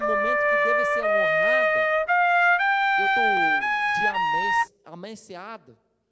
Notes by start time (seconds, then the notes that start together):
0.00 D5
1.02 D#5
2.07 F5
2.59 G5
3.61 G#5
4.13 A#5